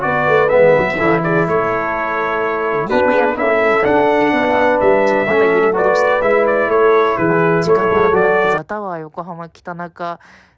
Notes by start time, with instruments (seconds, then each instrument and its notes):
0.00 tuba B3, trombone F#4, horn B4, trumpet D5
0.27 tuba A3
0.49 tuba G#3, trombone B3, trumpet E5
0.77 tuba F#3
0.97 tuba E3, trombone E4, horn A4
1.23 horn G#4, trumpet D5
1.46 tuba A3, horn A4, trumpet C#5
2.86 trombone D4, horn F#4, trumpet B4
2.92 tuba B3
3.10 horn G#4
3.35 tuba C#4, trombone E4, horn A4, trumpet E5
3.84 trombone D4, tuba D4, trumpet F#5
4.32 tuba B3, horn B4
4.80 tuba G3, trumpet E5
5.27 tuba A3, trombone C#4, horn A4
5.73 trombone F#4, horn B4, trumpet D5
6.22 tuba G#3, trombone E4, trumpet E5
6.46 trumpet D5
6.67 tuba A3, horn A4, trumpet C#5
7.17 tuba E3, horn G#4, trumpet B4
7.65 tuba A3, horn A4, trumpet C#5
7.90 tuba G#3
8.12 tuba F#3, trombone F#4, trumpet D5